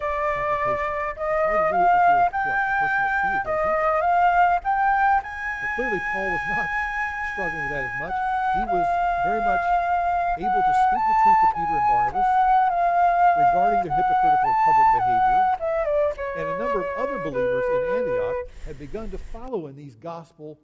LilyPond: \new Staff \with { instrumentName = "flute" } { \time 4/4 \tempo 4 = 104 d''2 dis''4 f''4 | g''2 dis''4 f''4 | g''4 gis''2.~ | gis''2 fis''4 f''4~ |
f''2 fis''4 a''4 | gis''4 fis''4 f''2 | fis''4 a''4 fis''4 e''8 d''8 | cis''2 b'2 | }